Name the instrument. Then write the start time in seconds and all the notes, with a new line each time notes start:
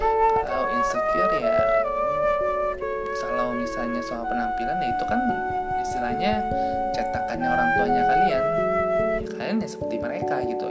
flute
0.00 A4
0.48 C#5
0.94 D#5
1.41 E5
1.83 D5
2.79 C#5
4.18 F#5
7.39 G5
7.86 F#5
8.28 E5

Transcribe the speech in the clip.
Kalau insecure ya kalau misalnya soal penampilan ya itu kan istilahnya cetakannya orang tuanya kalian. Ya kalian ya seperti mereka gitu.